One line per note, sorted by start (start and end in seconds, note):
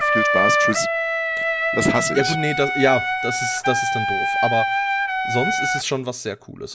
0.00 0.72 D5
0.74 2.15 E5
2.15 3.59 F#5
3.63 5.08 G5
5.08 5.80 F#5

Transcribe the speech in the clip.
viel Spaß, tschüss. Das hasse ich. Ja gut, nee, das, ja, das ist, das ist dann doof. Aber sonst ist es schon was sehr Cooles.